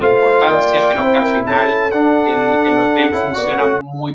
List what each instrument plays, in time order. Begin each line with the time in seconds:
0.00 tuba A3, trombone F4, horn C5, trumpet F5
0.47 tuba A#3, horn D5, trumpet G5
0.95 tuba C4, trombone E4, horn C5
1.21 horn A#4
1.45 tuba C#4, horn A4, trumpet A5
1.91 tuba D4, trombone D4, trumpet F#5
3.11 tuba C#4, trombone E4
3.34 tuba B3, trombone F#4, horn D5
3.55 tuba A3, horn C#5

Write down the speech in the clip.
importancia. Creo que al final el, el, hotel funciona muy